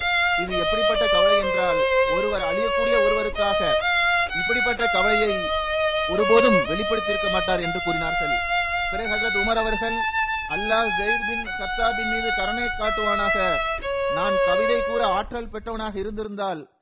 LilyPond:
\new Staff \with { instrumentName = "violin" } { \time 4/4 \tempo 4 = 126 f''4 dis''4 d''4 c''4~ | c''4 cis''2 dis''4 | f''4 fis''4 f''4 dis''4~ | dis''4 cis''4 dis''2 |
f''2. fis''4 | a''2 gis''2 | fis''2. e''4~ | e''4 cis''2. | }